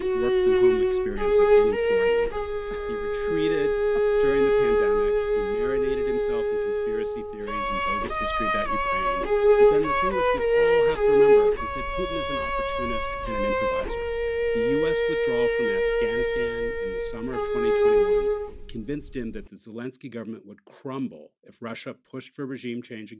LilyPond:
\new Staff \with { instrumentName = "viola" } { \time 4/4 \tempo 4 = 104 fis'2 gis'4 ais'4 | gis'1~ | gis'1~ | gis'4 cis''4 dis''4 cis''4 |
gis'4 cis''8 b'8 ais'4 gis'4 | cis''2. c''4 | ais'1~ | ais'2 gis'2 | }